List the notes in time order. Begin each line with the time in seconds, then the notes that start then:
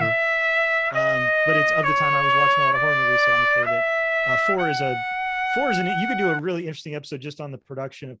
0.00 E5
0.94 D#5
1.83 C#5
2.73 D5
3.65 E5
4.58 F#5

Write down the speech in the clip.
Mhm. Um, but it's of the time I was watching a lot of horror movies, so I'm okay with it. Uh, four is a four is an you could do a really interesting episode just on the production of